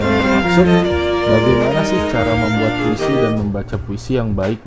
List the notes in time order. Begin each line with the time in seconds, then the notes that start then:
0.00 A3 C4 C5 F5
0.22 G3
0.42 F3 F4 A#4
0.64 A4 D#5
0.84 A#3 A#4 D5
1.28 G#3
1.70 G3 D#4 D#5
1.90 G#3
2.10 A#3 F5
2.53 A#2 D4
2.76 G#4
2.97 D#3 A#3 G4 D#5